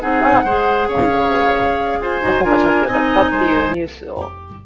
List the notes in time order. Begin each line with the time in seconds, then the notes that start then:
0.00 C4 D#4 G#4 F#5
0.44 G#3 G#4 C5
0.88 C#4 C#5 F5
2.00 F4 C5 G#5
2.21 D#4 F#4
2.41 D4 F4 A#4
2.87 C4 D#4 D#5
3.31 G#3 C5